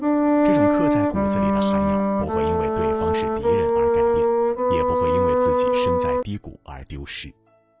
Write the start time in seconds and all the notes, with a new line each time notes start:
0.00 D4
1.13 G3
2.27 A3
3.42 A#3
4.55 B3